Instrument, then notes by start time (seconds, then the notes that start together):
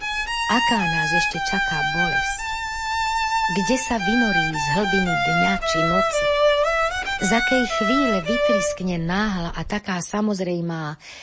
violin
0.00 G#5
0.26 A#5
0.79 G#5
1.33 G5
2.38 A5
3.98 G5
4.53 A5
4.82 G5
5.05 F5
5.61 E5
6.12 D5
6.64 E5
6.91 F#5
7.05 G5
7.19 F#5
7.69 E5
8.25 D5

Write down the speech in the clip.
Aká nás ešte čaká bolesť? Kde sa vynorí z hlbiny dňa či noci? Z akej chvíle vytriskne náhla a taká samozrejmá,